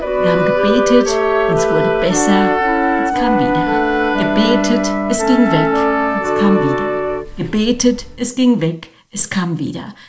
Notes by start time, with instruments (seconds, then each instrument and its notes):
0.00 bassoon B3, clarinet F#4, oboe B4, flute D5
0.54 clarinet G4
1.04 bassoon A3, oboe C#5, flute E5
1.55 oboe B4
2.07 bassoon D4, clarinet F#4, oboe A4, flute F#5
2.59 bassoon C#4, clarinet E4
3.10 bassoon B3, clarinet D4, oboe B4
3.65 bassoon A3
4.12 bassoon G3, flute E5
5.16 bassoon A3, clarinet C#4, oboe A4
5.71 flute D5
6.20 bassoon D3, clarinet F#4